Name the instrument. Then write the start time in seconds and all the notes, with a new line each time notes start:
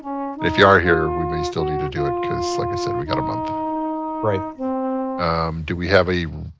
saxophone
0.00 C#4
0.36 D#4
0.78 F4
1.53 F#4
1.91 F4
3.03 D#4
4.55 C4